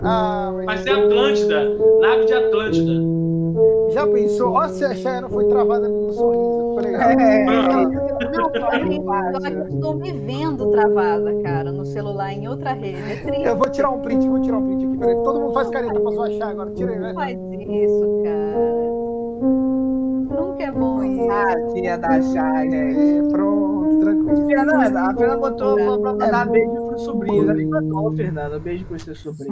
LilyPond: \new Staff \with { instrumentName = "tuba" } { \time 4/4 \tempo 4 = 68 fis4 gis4 a4 e4 | a8 gis8 fis4 gis4 ais4 | c'4 cis'4 fis4 cis4 | gis4 cis2 cis'4 |
c'4 ais4 gis4 fis4 | gis4 ais4 c'4 cis'8 c'8 | ais4 c'4 d'4 dis'8 d'8 | c'8 ais8 gis4 ais4 dis4 | }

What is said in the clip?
Ah, vai, vai ser, ser Atlântida. Nave de Atlântida. Já pensou? Ó, se a Cheyenne foi travada no sorriso, ficou legal. É, não, foi eu estou me vendo travada, cara, no celular em outra rede. É triste. Eu vou tirar um print, vou tirar um print aqui, peraí. Todo mundo faz careta para zoar agora. Tira aí, né? Não faz isso, cara. Nunca é bom isso. Ah, tia da Chay, é, pronto, tranquilo. Fernanda, a Fernanda botou falou pra mandar é, beijo pro sobrinho. Ela mandou, Fernanda, beijo pro seu sobrinho.